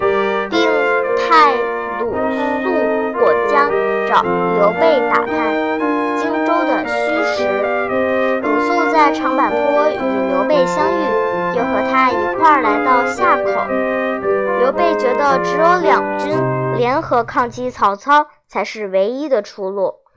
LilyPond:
<<
  \new Staff \with { instrumentName = "trumpet" } { \time 4/4 \tempo 4 = 114 d''4 f''4 d''2 | dis''2 d''4 dis''4 | f''2 g''4 gis''4 | g''4 f''4 g''8 f''8 dis''4 |
f''4 g''2. | a''2 g''4 a''8 c''8 | f''4 g''8 f''8 dis''4 d''4 | c''4 d''4 b'4 c''4 | }
  \new Staff \with { instrumentName = "horn" } { \time 4/4 ais'4 c''4. ais'4.~ | ais'4 a'4 ais'2 | a'4 ais'2.~ | ais'8 c''8 d''2 c''4 |
ais'4. c''8 d''4 c''4~ | c''1 | b'8 c''8 d''4 c''4 b'4 | c''8 ais'8 gis'4 g'2 | }
  \new Staff \with { instrumentName = "trombone" } { \time 4/4 g'4 f'2. | dis'8 d'8 dis'4 f'4 g'4 | c'4 d'4 dis'4 f'4 | dis'4 ais'8 gis'8 g'2 |
f'4 dis'8 c'8 d'8 g'8 e'4 | f'2 e'4 f'8 g'8 | gis'4 g'2~ g'8 f'8 | dis'4 f'4 d'4 dis'4 | }
  \new Staff \with { instrumentName = "tuba" } { \time 4/4 g4 a4 ais2 | c'2 ais8 gis8 g4 | f4 ais4 dis'4 d'4 | dis'4 ais4 b4 c'4 |
d'4 dis'4 ais4 c'4 | f8 g8 a8 f8 c'4 f'8 dis'8 | d'8 c'8 b8 g8 c'4 g4 | gis4 f4 g4 c4 | }
>>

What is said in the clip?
并派鲁肃过江找刘备打探荆州的虚实。鲁肃在长坂坡与刘备相遇，又和他一块儿来到夏口。刘备觉得只有两军联合抗击曹操才是唯一的出路，